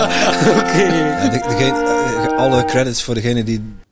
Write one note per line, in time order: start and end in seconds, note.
0.00 1.40 F3
0.00 1.40 C4
0.00 1.41 A4
0.00 2.11 F5
1.41 2.09 A#3
1.41 2.11 D4
1.41 2.81 A#4
2.09 2.79 D#3
2.09 2.81 D#4
2.09 2.84 G5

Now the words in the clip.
ah, oké. Ja, degene, eh, alle credits voor degene die